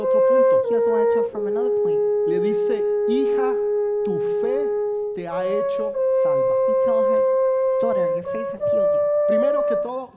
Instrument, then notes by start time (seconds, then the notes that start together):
horn
0.00 C5
0.64 A#4
1.32 G#4
5.28 C#5
5.94 C5
8.24 C#5
8.60 D5